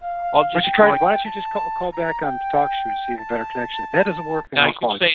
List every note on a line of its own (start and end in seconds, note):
0.00 0.62 F5
0.62 1.24 G5
1.24 1.87 A5
1.91 2.23 A#5
2.23 3.17 G5
3.17 4.44 A5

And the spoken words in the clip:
I'll Why don't you try? call- Why don't you just call, call back on TalkShoe and see if a better connection? If that doesn't work, then Now I'll call you're you.